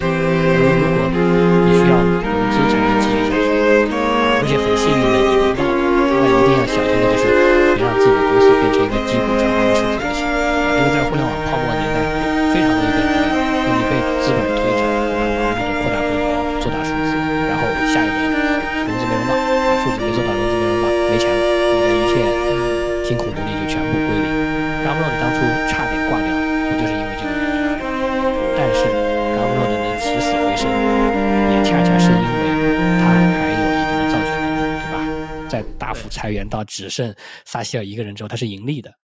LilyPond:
<<
  \new Staff \with { instrumentName = "violin" } { \time 4/4 \tempo 4 = 54 c''4 gis'4 ais'4 c''8 cis''8 | dis''4 cis''4 c''4 ais'4 | dis''4 f''4 g''2~ | g''4 f''2 g''4~ |
g''4 a''4 ais''2~ | ais''4 g''2.~ | g''2 f''2~ | f''4 g''2. | }
  \new Staff \with { instrumentName = "violin" } { \time 4/4 g'4 f'4 dis'2 | gis'8 g'8 f'8 g'8 gis'4 g'4 | c''4 ais'2. | c''2 ais'2~ |
ais'4 c''4 d''2~ | d''4 ais'2.~ | ais'4 c''2 ais'4~ | ais'1 | }
  \new Staff \with { instrumentName = "viola" } { \time 4/4 c'2 ais4 gis8 ais8 | c'4 cis'4 dis'8 f'8 g'4 | c'4 d'4 dis'2~ | dis'2 d'4 dis'4~ |
dis'2 f'2~ | f'4 dis'2.~ | dis'2. d'8 c'8 | d'4 dis'2. | }
  \new Staff \with { instrumentName = "cello" } { \time 4/4 e4 f4 g4 gis4~ | gis4 ais4 c'8 d'8 dis'4 | gis4 ais4 dis4 dis'8 d'8 | c'8 ais8 gis4 ais4 dis4 |
dis'8 d'16 dis'16 c'4 ais2~ | ais4 dis2 dis'4~ | dis'8 d'8 c'8 ais8 gis4 ais8 gis8 | g8 f8 dis8 f8 dis2 | }
>>